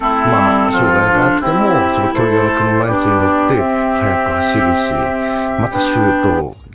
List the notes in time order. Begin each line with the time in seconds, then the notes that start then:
0.00 A3 C4 E4 A4
0.34 G3
0.72 F3 F4
1.10 D4
1.40 C4 E4 G4
2.13 A3 A4 C5
2.84 B3 D4 G4 D5
3.54 C4 E5
5.70 B3 D4 G5